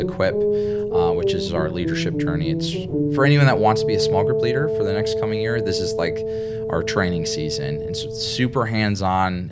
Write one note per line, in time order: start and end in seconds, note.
0.00 0.29 F#3
0.29 0.90 G#3
0.90 1.20 A3
1.20 1.50 G3
1.55 1.81 F#3
1.81 2.11 E3
2.11 2.42 D3
2.42 2.72 E3
2.72 2.87 F#3
2.91 3.48 D3
3.48 8.84 A3